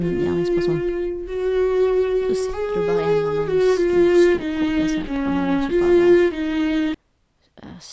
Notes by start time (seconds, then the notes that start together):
0.02 F4
1.27 F#4
2.53 G#4
3.47 F#4
3.77 F4
4.39 D#4
5.07 C#4
5.70 F4
6.31 D#4